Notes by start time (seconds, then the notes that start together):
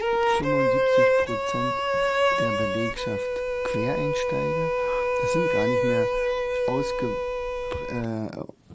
0.00 A#4
0.43 C5
1.26 C#5
2.96 B4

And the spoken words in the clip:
75 Prozent der Belegschaft Quereinsteiger. Das sind gar nicht mehr ausge, äh,